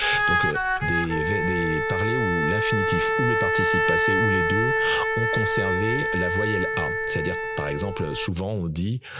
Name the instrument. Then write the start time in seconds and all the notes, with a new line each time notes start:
oboe
0.00 G#4
0.53 F#4
0.80 G#4
1.09 A4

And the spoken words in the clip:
Donc des, des où l'infinitif ou le participe passé ou les deux ont conservé la voyelle a. C'est-à-dire, par exemple, souvent on dit,